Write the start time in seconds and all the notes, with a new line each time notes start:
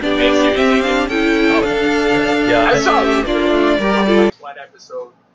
0.00 B3 D4 G4 D5
0.53 C4 E5
0.81 D4 F5
1.08 C#4 E4 A4 G5
1.62 D4 F5
2.70 A3 C#4 E5
2.98 G4
3.26 A#3 D4 F4 D5
3.50 A3
3.78 G3 G4 A#4
4.06 F4 A4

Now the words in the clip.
the main series either. Oh, nice. Yeah, yeah. I, I saw a little bit of it from like one episode.